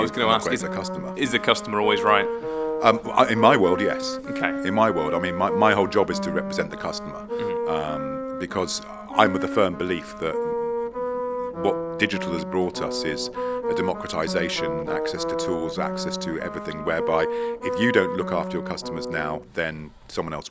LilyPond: \new Staff \with { instrumentName = "bassoon" } { \time 4/4 \tempo 4 = 99 gis4 fis4 gis4 ais4 | dis4 gis8 ais8 c'4 cis'4 | c'4 ais8 gis8 g4 gis4 | ais4 c'4 gis4 cis'4 |
gis4 ais4 b4 e4 | fis4 b,4 b8 ais8 gis8 fis8 | e8 dis8 e4 fis4 gis4 | ais4 b4 fis4 b,4 | }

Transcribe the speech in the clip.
was going to ask, is, a customer. Is the customer always right? Um, in my world, yes. Okay. In my world, I mean, my, my whole job is to represent the customer mm-hmm. um, because I'm of the firm belief that what digital has brought us is a democratization, access to tools, access to everything, whereby if you don't look after your customers now, then someone else